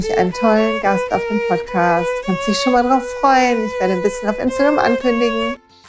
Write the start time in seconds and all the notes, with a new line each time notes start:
0.02 A4
0.31 B4
0.56 C#5
0.83 B4
1.09 A#4
1.67 B4
2.22 C#5
2.79 B4
4.47 C5
5.01 C#5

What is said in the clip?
ich einen tollen Gast auf dem Podcast. Kannst dich schon mal drauf freuen. Ich werde ein bisschen auf Instagram ankündigen.